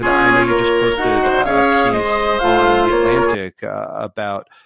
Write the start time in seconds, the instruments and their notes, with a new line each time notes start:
0.00 bassoon C#4, clarinet F4, oboe G#4, flute C#5
0.46 bassoon A#3, oboe A#4
0.96 bassoon D#4, clarinet F#4, flute F#5
1.22 oboe C5
1.44 bassoon C#4, clarinet G#4, oboe C#5, flute F5
1.91 bassoon G#3, oboe C5, flute D#5
2.39 bassoon A3, clarinet F4, flute F5
2.89 bassoon A#3, flute C#5
3.14 oboe A#4
3.26 oboe G#4